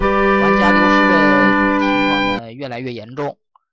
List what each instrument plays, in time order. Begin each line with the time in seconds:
0.00 cello G3, clarinet G4, saxophone B4, oboe D5
0.60 clarinet D4
1.80 oboe G5